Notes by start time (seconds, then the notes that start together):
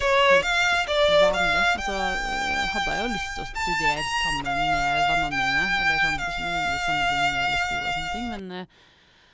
0.00 C#5
0.42 F5
0.87 D5
1.33 F5
1.77 G5
3.54 A5
3.96 A#5
4.45 F5
5.30 G5
6.18 F5